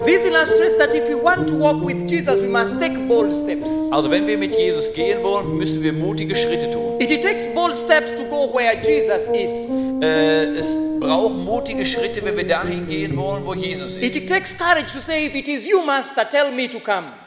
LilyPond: \new Staff \with { instrumentName = "tuba" } { \time 4/4 \tempo 4 = 133 ais4 a4 ais4 dis4 | f4 g4 c'4 d'4 | dis'4 d'4 a4 ais4 | dis2 ais2~ |
ais2.~ ais8 a8~ | a8 ais4 c'4 d'4 dis'8~ | dis'8 c'4 cis'8 c'8 ais8 gis8 fis8 | f8 dis8 cis4 fis2 | }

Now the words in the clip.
This illustrates that if we want to walk with Jesus, we must take bold steps. Also wenn wir mit Jesus gehen wollen, müssen wir mutige Schritte tun. It takes bold steps to go where Jesus is. Äh, es braucht mutige Schritte, wenn wir dahin gehen wollen, wo Jesus ist. It takes courage to say, If it is you, Master, tell me to come.